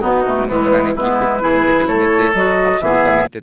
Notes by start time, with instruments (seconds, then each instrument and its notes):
0.00 clarinet B3, bassoon B3, oboe D#4, flute F#4
0.24 bassoon B2, clarinet A3
0.47 bassoon E3, clarinet G#3, oboe B3, flute E4
0.95 bassoon G#3, clarinet B3, oboe E4, flute B4
1.39 bassoon E3, clarinet E4, oboe G#4
1.87 bassoon A3, oboe A4, flute C#5
2.33 bassoon F#3, clarinet F#4, flute D#5
2.80 bassoon E3, clarinet B3, oboe G#4, flute E5